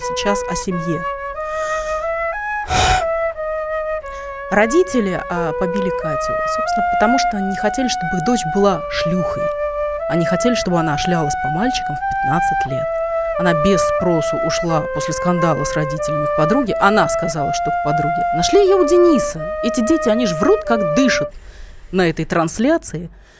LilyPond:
\new Staff \with { instrumentName = "flute" } { \time 4/4 \tempo 4 = 90 b'4 cis''4 dis''4 e''8 gis''8 | fis''8 e''8 dis''4 cis''2 | b'4 dis''4 f''4 fis''4~ | fis''4 d''2 e''4 |
fis''2 g''4 e''4 | d''4 e''4 c''2 | d''4 e''4 f''2 | d''4 dis''2 d''4 | }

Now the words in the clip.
Сейчас о семье. Родители а, побили Катю, собственно, потому что они не хотели, чтобы их дочь была шлюхой. Они хотели, чтобы она шлялась по мальчикам в 15 лет. Она без спросу ушла после скандала с родителями к подруге. Она сказала, что к подруге. Нашли ее у Дениса. Эти дети, они же врут, как дышат на этой трансляции.